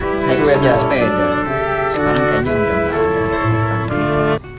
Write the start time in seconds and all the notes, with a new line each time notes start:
0.00 G3 E4 G4 B4
0.27 F#4
0.49 C#4 E4 A4
0.96 F#3 D4 A4 D5
1.46 C#3 G4 E5
1.93 D3 F#4 D5
2.44 G#3 E4 B4 E5
2.91 A3 A4 C#5
3.43 A2
3.88 D3 A3 F4 D5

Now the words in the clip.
hype Sepeda. sepeda. Sekarang kayaknya udah nggak ada hype hypean gitu.